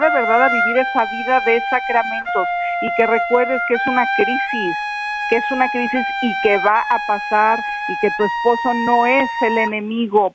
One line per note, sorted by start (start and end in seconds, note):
0.00 0.74 F5
0.74 2.24 G5
2.25 3.73 F5
3.73 4.47 G5
4.47 5.95 G#5
5.95 6.70 G5
6.74 8.19 G#5
8.19 9.69 A#5